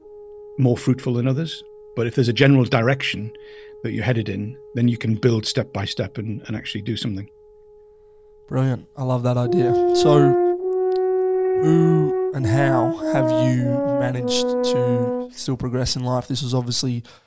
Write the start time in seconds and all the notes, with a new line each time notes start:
0.00 G#4
9.44 F4
10.58 F#4
12.39 E4
12.97 D#4
13.57 C#4
14.13 B3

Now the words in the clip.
more fruitful than others. But if there's a general direction that you're headed in, then you can build step by step and, and actually do something. Brilliant. I love that idea. So, who and how have you managed to still progress in life? This was obviously